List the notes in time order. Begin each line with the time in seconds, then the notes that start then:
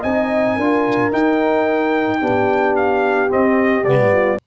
0.00 C4 D#4 D#5 G#5
0.55 D4 F4 A#4
1.11 D#4 G5
2.20 B3 D4 G4
2.75 F5
3.28 C4 D#5
3.82 G3 B3 D5
4.11 F4